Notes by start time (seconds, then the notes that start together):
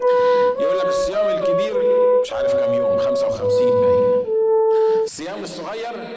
0.00 B4
0.55 C#5
1.12 D#5
1.40 C#5
1.71 B4
2.28 C#5
3.39 B4
4.24 A4